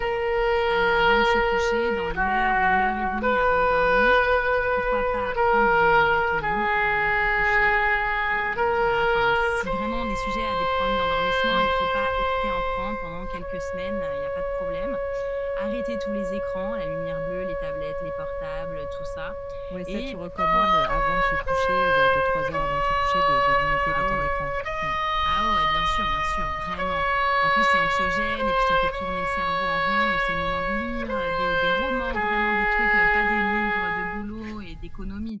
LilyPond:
\new Staff \with { instrumentName = "oboe" } { \time 4/4 \tempo 4 = 56 ais'2 fis'4 b'4~ | b'4 ais'4 gis'2 | ais'4 c''2.~ | c''8 cis''2.~ cis''8~ |
cis''2. dis''8 cis''8 | c''4 cis''2 dis''4~ | dis''4 cis''4. c''8 cis''4~ | cis''4 c''4 gis'2 | }